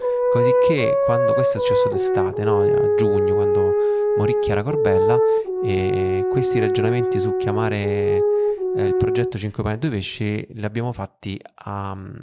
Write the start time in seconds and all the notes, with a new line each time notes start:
0.00 B4
0.77 C#5
1.55 B4
1.92 F#4
2.32 G#4
4.66 A4
5.45 F#4
7.80 G#4
8.56 F#4